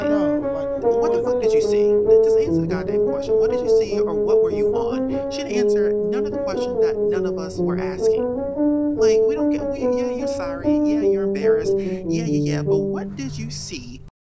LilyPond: \new Staff \with { instrumentName = "tuba" } { \time 4/4 \tempo 4 = 147 d'4 cis'4 ais4 b8 a8 | gis4 a4 e8 fis8 gis8 cis'8 | a8 b8 a8 gis4 a8 gis8 ais8 | c'8 cis'4 gis2 cis'8 |
b8 a8 gis8 fis4 f8 fis8 a8 | b8 cis'8 d'4 a4 d'8 cis'8 | b4 cis'4 d'4 g4 | a8 g8 fis8 e8 d4 g4 | }